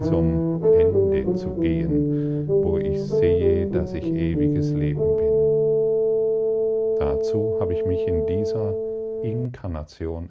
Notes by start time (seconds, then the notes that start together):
0.00 E3
0.62 A3
0.92 G3
1.26 F#3
1.56 E3
1.87 D3
2.47 G3
3.10 A3
3.40 G3
3.73 F#3
4.02 E3
4.33 D3
4.97 A3